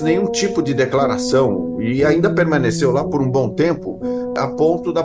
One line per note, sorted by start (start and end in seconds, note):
0.00 0.98 A#3
0.98 1.98 B3
2.00 3.00 E3
3.01 4.01 F#3
4.01 5.01 B3